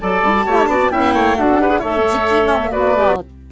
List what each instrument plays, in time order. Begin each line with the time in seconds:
0.00 bassoon F#3, clarinet A4, oboe D5, flute A5
0.22 bassoon G3
0.45 bassoon A3, clarinet G4, oboe C#5
0.66 bassoon B3, clarinet F#4, oboe D5
0.90 bassoon C#4, clarinet E4, oboe E5, flute G5
1.13 bassoon A3, oboe C#5
1.35 bassoon D4, clarinet F#4, oboe A4, flute F#5
1.59 clarinet G4, oboe B4
1.68 clarinet G#4
1.79 bassoon A3, clarinet A4, oboe C#5, flute E5
2.71 bassoon B3, clarinet F#4, oboe B4, flute D5
2.96 clarinet G4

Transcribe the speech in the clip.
ウニはですね、本当に時期なものが